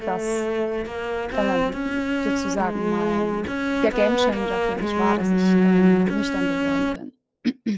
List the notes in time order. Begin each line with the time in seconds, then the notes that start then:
0.00 A3
0.85 A#3
1.32 C4
1.72 C#4
2.57 G#3
3.47 C#4
3.91 B3
4.33 A#3
4.80 G#3
5.19 F#3
6.09 C#4